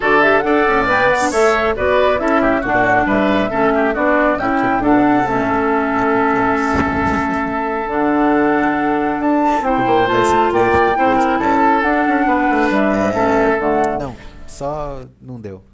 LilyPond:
<<
  \new Staff \with { instrumentName = "flute" } { \time 4/4 \tempo 4 = 137 d''8 e''8 fis''4 g''8 fis''8 e''4 | d''4 e''4 fis''4 e''4~ | e''4 d''4 g''4 fis''4 | e''1~ |
e''2 fis''2~ | fis''4 a''4 g''4 a''4 | g''2 a''4 fis''4~ | fis''4 e''2 fis''4 | }
  \new Staff \with { instrumentName = "oboe" } { \time 4/4 a'4 d''2 cis''4 | b'4 a'8 g'8 fis'4 b'4 | a'8 g'8 fis'4 e'4 a'4~ | a'1~ |
a'1~ | a'2 c''2 | d''4 c''8 ais'8 a'2 | b'2 a'2 | }
  \new Staff \with { instrumentName = "clarinet" } { \time 4/4 fis'8 g'8 a'4 b'8. d'16 a'4 | fis'4 e'4 d'2 | cis'4 d'4 e'4 d'4 | cis'1~ |
cis'2 d'2~ | d'2 e'4 f'4~ | f'4 e'2 d'4~ | d'2 cis'4 a4 | }
  \new Staff \with { instrumentName = "bassoon" } { \time 4/4 d4 d'8 cis'8 b4 a4 | b4 cis'4 d'4 g4 | a4 b4 cis'4 d'4 | a1~ |
a2 d2~ | d4 d'4 c'8 ais8 a4 | ais4 c'4 cis'4 d'8 cis'8 | b8 a8 g4 a4 d4 | }
>>